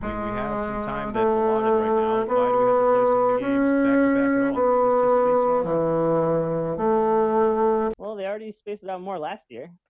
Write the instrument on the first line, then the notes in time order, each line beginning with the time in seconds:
bassoon
0.02 G#3
1.13 A3
2.27 B3
3.40 C#4
4.53 B3
5.63 E3
6.77 A3